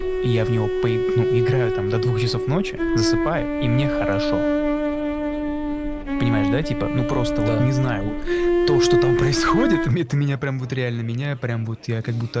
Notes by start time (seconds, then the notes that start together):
0.00 F#4
2.77 E4
3.33 D4
6.06 C#4
6.62 D4
8.26 F4
9.33 E4